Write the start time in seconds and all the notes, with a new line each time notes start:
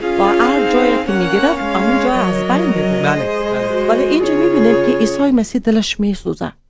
0.00 C#4 F4 G#4 F5
0.50 C4 D#4
1.04 A#3 C#4 C#5 F#5
1.57 G#3 F5
2.11 F#3 A#4 D#5
3.14 G#3 G#4 C5
3.69 F#4
4.17 C#3 F4 G#4 C#5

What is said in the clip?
و هر جایی که می‌گرفت امو جای از بین می‌برد. بله بله. ولی اینجا می‌بینیم که عیسی مسیح دلش میسوزه